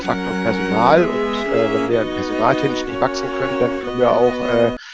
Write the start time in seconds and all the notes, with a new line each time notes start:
0.00 F#3 C#4 A#4 F#5
0.95 G#3 B3 G#4 E5
1.44 A#3 C#4
1.89 D#4 F#4 D#5
1.97 B3
2.86 A#3 C#4 C#5
3.82 B3 D#5